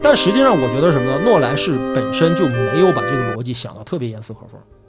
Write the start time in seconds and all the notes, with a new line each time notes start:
0.00 C4 D#4 G4 C5
0.83 B3 D4 D5
1.69 C4 D#5
2.13 C5
2.52 G3 G4 D5
2.94 F4 B4